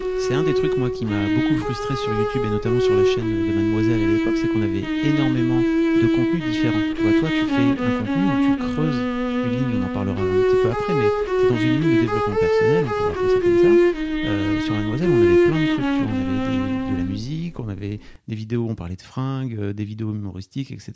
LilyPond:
\new Staff \with { instrumentName = "viola" } { \time 4/4 \tempo 4 = 112 fis'2 dis'4 gis'4~ | gis'4 fis'4 e'2~ | e'4 dis'4 e'2 | dis'4 e'8 dis'8 cis'8 b8 cis'4 |
b2. fis'4 | gis'4 fis'8 dis'8 e'8 gis'8 a'4 | gis'8 fis'8 f'4 dis'2 | f'4 dis'8 cis'8 c'2 | }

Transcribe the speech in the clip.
C'est un des trucs, moi, qui m'a beaucoup frustré sur YouTube et notamment sur la chaîne de Mademoiselle à l'époque, c'est qu'on avait énormément de contenus différents. Tu vois, toi, tu fais un contenu où tu creuses une ligne, on en parlera un petit peu après, mais tu es dans une ligne de développement personnel, on pourrait appeler ça comme ça. Euh, sur Mademoiselle, on avait plein de trucs, tu vois, on avait de la musique, on avait des vidéos, on parlait de fringues, euh, des vidéos humoristiques, etc.